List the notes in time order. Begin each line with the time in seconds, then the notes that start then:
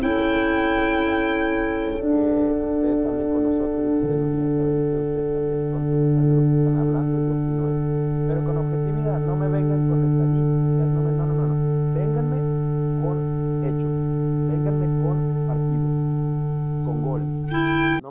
0.00 C#4 E4 A4 G5
1.99 D4 F#5
4.02 D3
17.50 E4 G5